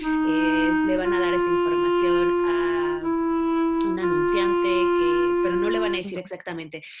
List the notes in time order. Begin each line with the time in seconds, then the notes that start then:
0.00 D#4
1.00 F4
3.00 E4
3.99 F4